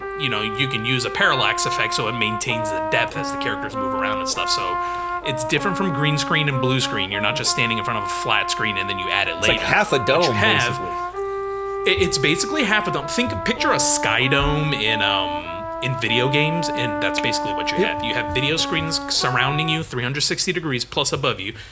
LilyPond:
\new Staff \with { instrumentName = "trombone" } { \time 4/4 \tempo 4 = 97 g'2 f'2 | dis'4 cis'4 c'4 f'4~ | f'8 dis'8 cis'4. c'8 cis'8 dis'8 | f'2. e'4 |
f'2 g'2~ | g'8 f'8 e'4 d'4 cis'4 | d'4 e'4 d'2~ | d'2 cis'4 fis'4 | }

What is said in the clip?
you know you can use a parallax effect so it maintains the depth as the characters move around and stuff. So it's different from green screen and blue screen. You're not just standing in front of a flat screen and then you add it It's later. like half a dome, have- basically. it's basically half a dome. Think, picture a sky dome in um in video games, and that's basically what you have. You have video screens surrounding you, 360 degrees plus above you,